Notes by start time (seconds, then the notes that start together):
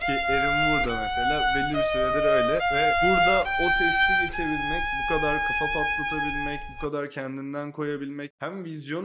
0.00 F5
0.88 F#5
1.73 D#5
2.59 F5
3.44 G5
4.32 G#5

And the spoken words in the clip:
Ki Erin burada mesela belli bir süredir öyle. Ve burada o testi geçebilmek, bu kadar kafa patlatabilmek, bu kadar kendinden koyabilmek hem vizyon